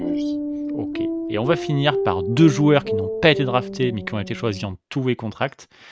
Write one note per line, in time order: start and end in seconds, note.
0.00 0.93 D4
0.93 1.41 E4
1.43 1.88 F4
1.88 2.35 G4
2.35 2.83 G3
2.85 3.32 A3
3.32 3.78 G3
3.78 4.74 F#3